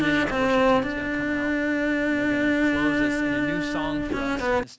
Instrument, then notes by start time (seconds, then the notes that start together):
cello
0.00 D4
0.30 C4
0.83 D4
4.12 C#4
4.39 B3